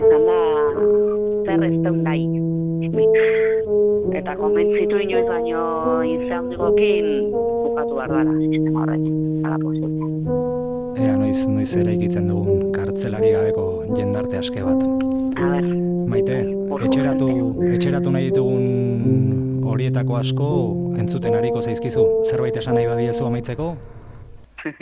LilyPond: \new Staff \with { instrumentName = "tuba" } { \time 4/4 \tempo 4 = 82 a4 gis4 e2 | a4 gis8 fis8 gis4 ais4 | b4 gis4 ais4 dis4~ | dis2 b4 c'4 |
f4 g4 a4 b4 | c'4 f4 g4 c'4 | f4 g4 c2 | f4 ais4 a4 ais4 | }